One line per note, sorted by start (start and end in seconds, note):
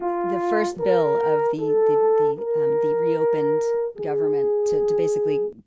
0.00 0.75 F4
0.78 1.57 A#4
1.58 2.37 A4
2.37 3.95 A#4
3.95 5.53 G#4